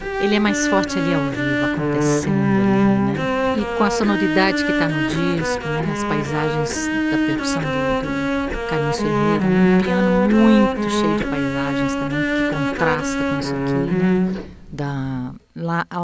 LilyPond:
\new Staff \with { instrumentName = "cello" } { \time 4/4 \tempo 4 = 134 g'4 d'4 cis'4 d'4 | d4 g2 c'4 | ais4 dis'4 d'4 dis'8 cis'8 | b8 ais8 gis4 ais4 dis'4~ |
dis'8 cis'8 c'4 cis'4 ais4 | gis4 fis4 b4 c'4 | gis4 cis'2 d'4 | cis'8 b8 cis'4 cis4 fis4 | }